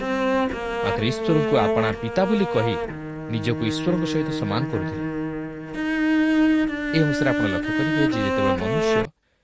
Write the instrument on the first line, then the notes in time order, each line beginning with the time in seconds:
cello
0.00 C4
0.52 A#3
0.99 A3
1.93 A#3
2.88 D#3
5.74 D#4
6.68 D4
7.63 D#4
8.10 C4
8.58 A3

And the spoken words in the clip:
ମାତ୍ର ଈଶ୍ୱରଙ୍କୁ ଆପଣା ପିତା ବୋଲି କହି ନିଜକୁ ଈଶ୍ୱରଙ୍କ ସହିତ ସମାନ କରୁଥିଲେ। ଏହି ଅଂଶରେ ଆପଣ ଲକ୍ଷ୍ୟ କରିବେ ଯେ ଯେତେବେଳେ ମନୁଷ୍ୟ